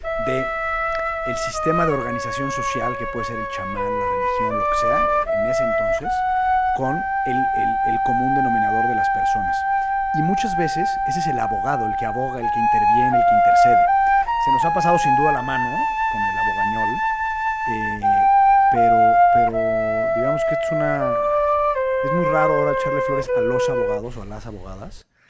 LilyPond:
\new Staff \with { instrumentName = "flute" } { \time 4/4 \tempo 4 = 80 e''2 dis''8 cis''4.~ | cis''4 b'4 d''4 e''4 | fis''4 g''2.~ | g''1~ |
g''8 gis''4 f''4 g''8 ais''8 gis''8~ | gis''8 a''2.~ a''8 | g''4 f''4 e''2 | d''4 c''2 b'4 | }